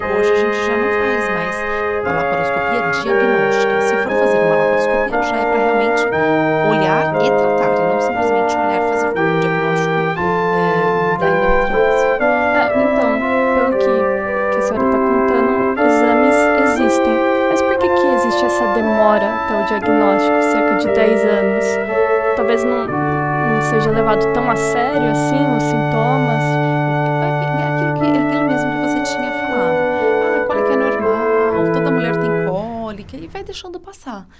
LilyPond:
<<
  \new Staff \with { instrumentName = "trumpet" } { \time 4/4 \tempo 4 = 59 dis''2 f''4 g''4 | gis''4 f''4 g''4 f''4~ | f''4 g''4 a''4 g''4 | f''8 e''4 d''4 c''4 f''8~ |
f''8 g''4 a''2 f''8~ | f''8 e''2 d''4 e''8~ | e''8 fis''2. e''8 | fis''2 d''8 c''8 b'4 | }
  \new Staff \with { instrumentName = "horn" } { \time 4/4 c''2 cis''2 | c''4 ais'2 c''4 | ais'2 a'4 b'8 c''8 | d''4 c''4 b'8 g'4 d''8~ |
d''8 c''4. d''8 e''4 d''8~ | d''4. cis''4 a'4.~ | a'1~ | a'4 b'4. a'4 gis'8 | }
  \new Staff \with { instrumentName = "trombone" } { \time 4/4 gis'2. ais'4 | dis'4 d'4 dis'2 | d'4 g'4 f'4. e'8 | d'8 e'8 f'8 g'4 e'4 a'8~ |
a'8 g'4 f'4 e'4 a'8~ | a'8 ais'4 a'8 g'8 fis'4 cis'8~ | cis'8 d'2.~ d'8~ | d'2 e'2 | }
  \new Staff \with { instrumentName = "tuba" } { \time 4/4 gis2 cis'4 g4 | gis4 ais4 dis4 gis4 | ais4 e4 f4 g8 a8 | b8 c'4 g4 c'4 d'8~ |
d'8 e'4 f'4 cis'4 d'8~ | d'8 g4 a4 d4 a8~ | a8 d2. d'8~ | d'8 cis'8 b8 a8 gis8 a8 e4 | }
>>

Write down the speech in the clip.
Hoje a gente já não faz mais a laparoscopia diagnóstica. Se for fazer uma laparoscopia, já é para realmente olhar e tratar, e não simplesmente olhar e fazer o diagnóstico eh, da endometriose. É, então, pelo que que a senhora está contando, exames existem. Mas por que, que existe essa demora até o diagnóstico, cerca de 10 anos? Talvez não, não seja levado tão a sério assim os sintomas. É aquilo, que, é aquilo mesmo que você tinha falado. Ah, cólica é normal, toda mulher tem cólica, e vai deixando passar.